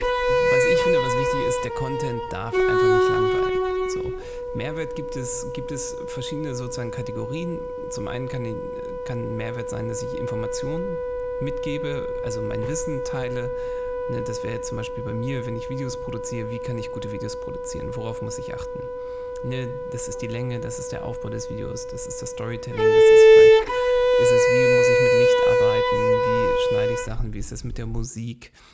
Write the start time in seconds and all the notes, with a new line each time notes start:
0.01 B4
1.68 A#4
2.52 F#4
4.20 B4
22.77 A4
23.67 B4